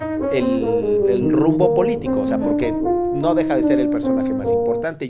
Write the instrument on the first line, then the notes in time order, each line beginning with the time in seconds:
tuba
0.00 D#4
0.21 C#4
0.40 C4
0.62 A#3
0.81 G#3
0.99 G3
1.21 D#3
1.59 A#3
2.05 C4
2.41 D4
2.62 D#4
2.84 F4
3.21 D#4
3.62 D4
4.03 C4
4.44 A#3